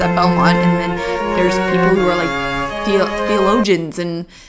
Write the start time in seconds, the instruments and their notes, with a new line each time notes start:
0.00 cello F3 F4, flute A4, violin C5
0.95 cello A#3, flute A#4, violin C#5
1.19 cello G#3
1.46 cello F#3 F#4
1.67 cello F3, flute C5
1.95 cello D#3 G#4, flute C#5, violin F5
2.20 cello C#3
2.69 cello G#3, violin D#5
3.17 flute C5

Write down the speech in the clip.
at Belmont, and then there's people who are like the- theologians and